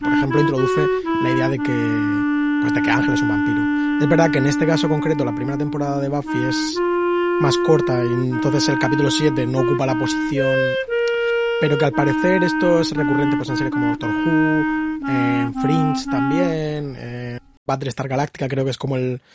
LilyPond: \new Staff \with { instrumentName = "clarinet" } { \time 4/4 \tempo 4 = 116 d'8 e'8 fis'4 e'4 d'4~ | d'1~ | d'1 | dis'4 f'2. |
dis'2~ dis'8 f'8 dis'4 | c''4 ais'2 dis'4~ | dis'4 d'4 dis'8 d'8 dis'4~ | dis'4 cis'4 c'4 cis'4 | }